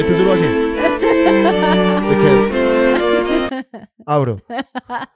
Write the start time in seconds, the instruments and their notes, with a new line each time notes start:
0.00 cello A3, viola C4, violin E4 A4
0.74 viola D4, violin B4
0.99 viola E4, violin A4 C5
1.25 cello G3
1.49 cello F#3, viola D4, violin D5
1.99 cello G3, violin G4 A#4
2.48 cello A3, viola C4, violin F4 C5
2.98 viola A#3, cello A#3, violin D5
3.25 viola C4, violin D#5